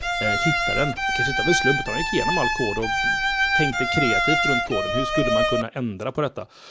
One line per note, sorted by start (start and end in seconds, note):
0.02 0.95 F5
0.96 1.85 G5
1.85 2.79 A5
2.82 3.72 G5
3.72 4.66 F5
4.71 5.62 D#5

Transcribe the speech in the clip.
eh, hittade den. Kanske inte av en slump, utan de gick igenom all kod och tänkte kreativt runt koden. Hur skulle man kunna ändra på detta?